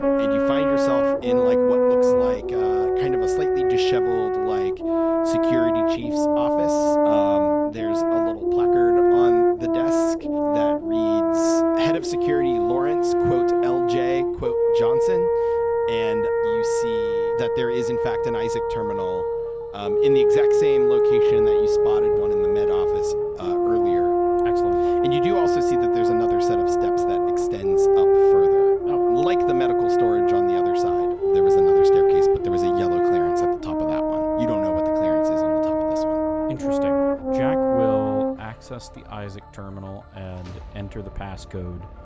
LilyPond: \new Staff \with { instrumentName = "horn" } { \time 4/4 \tempo 4 = 50 cis'4 b4 fis'2 | e'4 d'4. e'8 f'4 | e'8 d'8 e'4 f'2 | ais'1~ |
ais'8 gis'2. f'8~ | f'2. g'4 | f'2 g'4 f'4 | dis'2~ dis'8 cis'8 c'4 | }